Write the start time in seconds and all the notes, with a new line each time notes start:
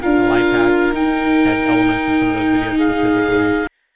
0.00 D4 F4 A#4 F5
0.92 D#4 G5
2.76 G#4 F5